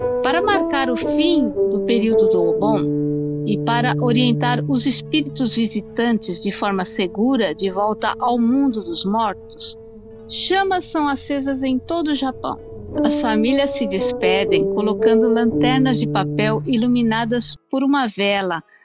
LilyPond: \new Staff \with { instrumentName = "tuba" } { \time 4/4 \tempo 4 = 116 b4 e'4 d'4 g4 | a4 d2.~ | d4 a2.~ | a1~ |
a1~ | a1~ | a4 d'4 cis'4 b8 a8 | g4 a4 d2 | }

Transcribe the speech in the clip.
Para marcar o fim do período do Obon e para orientar os espíritos visitantes de forma segura de volta ao mundo dos mortos, chamas são acesas em todo o Japão. As famílias se despedem colocando lanternas de papel iluminadas por uma vela